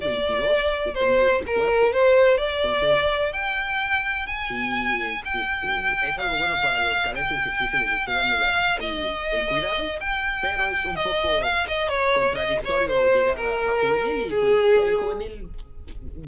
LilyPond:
\new Staff \with { instrumentName = "violin" } { \time 4/4 \tempo 4 = 126 d''2 c''4 ais'4 | c''4 d''2 g''4~ | g''4 gis''2 g''4~ | g''4 f''2 g''4~ |
g''4 f''4. dis''4.~ | dis''4 g''2 dis''4 | f''8 dis''8 cis''4 dis''8 cis''8 c''4 | ais'2 gis'2 | }